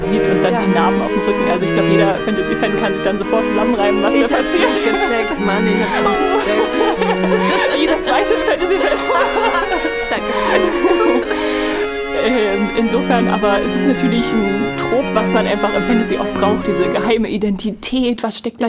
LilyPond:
<<
  \new Staff \with { instrumentName = "violin" } { \time 4/4 \tempo 4 = 112 dis'4 ais'4 b'4 cis''4 | dis''2 b'4 cis''4 | dis''4 f''4 fis''4 e''4 | dis''4 cis''2 dis''4 |
f''2 fis''4 dis''4 | cis''4 dis''4 f''2 | dis''2 f''2 | dis''8 f''16 fis''16 f''4 dis''4 cis''4 | }
  \new Staff \with { instrumentName = "violin" } { \time 4/4 ais4 dis'2 gis'4 | g'2 dis'4 cis'4 | gis'2 ais'4 gis'4 | fis'8 gis'8 ais'2 c''4 |
cis''2. c''4 | ais'4 gis'2 ais'4~ | ais'4 gis'4. fis'8 gis'8 f'8 | ais'4 gis'4. fis'8 f'4 | }
  \new Staff \with { instrumentName = "viola" } { \time 4/4 g4 ais4 gis8 b8 e'4 | ais2 b4 fis'8 e'8 | dis'4 cis'2 b8 cis'8 | dis'8 e'8 fis'2. |
gis'2 ais'4 gis'8 fis'8 | f'4 dis'4 cis'2~ | cis'4 c'4 cis'2~ | cis'2 c'4 gis4 | }
  \new Staff \with { instrumentName = "cello" } { \time 4/4 dis4 g4 gis4 e4 | dis2 gis4 ais4 | c'4 cis'4 fis4 gis8 ais8 | b4 fis4 fis'8 e'8 dis'4 |
cis'4 c'4 ais4 gis4 | ais4 c'4 cis'4 ais4 | fis4 gis8 fis8 f8 dis8 cis4 | fis4 gis8 fis8 gis8 fis,8 cis4 | }
>>